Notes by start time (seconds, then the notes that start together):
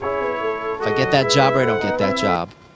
0.00 C#4 E4 G#4 C#5
0.20 B3
0.40 A3 A4
0.79 G#3 F#4 D#5
1.01 F#3
1.17 G#3 E4 B4 E5
1.59 A3 C5 F#5
1.80 B3 D#4 B4
2.00 C4 E4 E5
2.21 A4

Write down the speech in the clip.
If I get that job or I don't get that job,